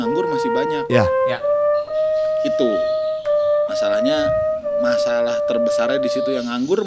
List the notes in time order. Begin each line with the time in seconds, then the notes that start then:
0.02 A#4
0.89 C5
1.39 D5
1.87 D#5
3.24 D5
3.68 D#5
4.62 D5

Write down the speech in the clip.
nganggur masih banyak. Ya, Ya. itu. Masalahnya masalah terbesarnya di situ yang nganggur